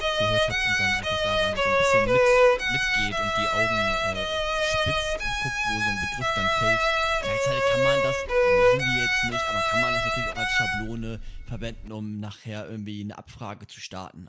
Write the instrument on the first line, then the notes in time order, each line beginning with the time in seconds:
violin
0.00 D#5
0.50 F#5
1.03 D#5
1.56 C#5
2.06 B4
2.59 F#5
3.11 E5
4.14 D#5
5.19 G#5
6.20 E5
7.22 C#5
8.29 B4
8.79 F#5
9.31 E5
10.35 F#5